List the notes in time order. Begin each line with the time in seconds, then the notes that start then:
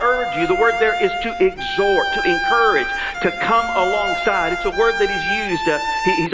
0.00 F5
1.56 G5
3.14 F5
4.72 G5
5.48 A5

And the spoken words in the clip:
urge you. The word there is to exhort, to encourage, to come alongside. It's a word that He's used. Uh, he, he's